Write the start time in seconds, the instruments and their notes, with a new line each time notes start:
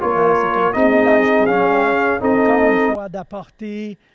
0.00 tuba A#3, trombone F4, horn A#4, trumpet C#5
0.73 tuba C4, trombone D#4, horn G#4, trumpet D#5
1.46 tuba C#4, trombone C#4, trumpet F5
2.20 tuba C4, trombone D#4, horn A4, trumpet D#5